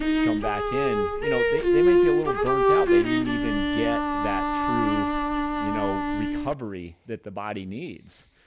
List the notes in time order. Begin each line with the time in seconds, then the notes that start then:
0.00 D#4
0.41 G#4
1.22 A#4
1.62 F4
2.25 G4
2.35 G#4
2.46 G4
2.86 F4
3.04 D#4
3.25 D4